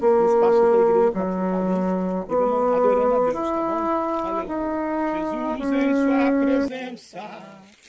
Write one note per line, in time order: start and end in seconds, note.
0.00 1.11 A#3
1.14 2.25 F#3
2.28 3.33 B3
3.33 4.44 E4
4.47 5.58 D#4
5.58 6.68 C#4